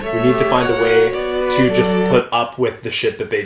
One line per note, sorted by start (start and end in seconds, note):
0.00 0.56 A3
0.00 0.29 A4
0.00 1.36 C#5
0.00 0.57 E5
0.30 0.57 G4
0.57 1.12 A#3
0.57 2.20 F#4
0.57 1.11 F#5
1.12 1.66 B3
1.12 2.20 D5
1.39 1.66 B4
1.66 2.20 F#3
1.66 2.20 A4